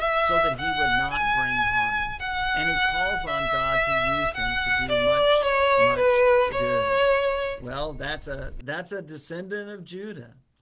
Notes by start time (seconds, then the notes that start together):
0.00 E5
0.58 F#5
1.11 G#5
2.19 F#5
3.26 E5
4.34 F#5
4.88 D5
5.43 C#5
5.96 B4
6.52 C#5